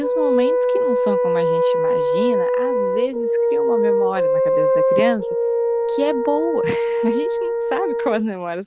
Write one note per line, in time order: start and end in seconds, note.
0.00 3.10 B4
3.12 4.13 A#4
4.13 5.17 C5
5.19 8.27 A#4